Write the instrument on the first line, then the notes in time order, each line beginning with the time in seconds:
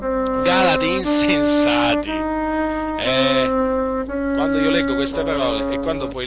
bassoon
0.00 C4
1.03 D4
2.06 D#4
3.04 C4
4.07 C#4
5.11 C#3